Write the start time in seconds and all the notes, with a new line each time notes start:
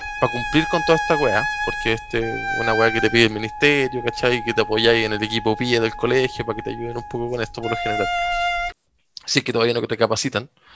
0.00 G#5
2.21 G5
3.28 G#5
7.63 F5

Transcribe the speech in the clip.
para cumplir con toda esta weá, porque este una weá que te pide el ministerio, ¿cachai? Que te apoyáis en el equipo PIE del colegio para que te ayuden un poco con esto por lo general. Así que todavía no te capacitan.